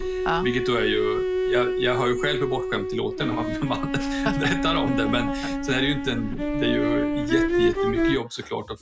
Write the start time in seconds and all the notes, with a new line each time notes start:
0.00 F#4
3.17 D#4
3.64 C#4
6.37 D4
7.28 E4
7.50 F4
7.75 G4
7.95 E4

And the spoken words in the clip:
Ja. Vilket då är ju, jag, jag hör ju själv hur bortskämt det låter när man, när man berättar om det. Men sen är det ju inte en, det är ju jätte, jättemycket jobb såklart att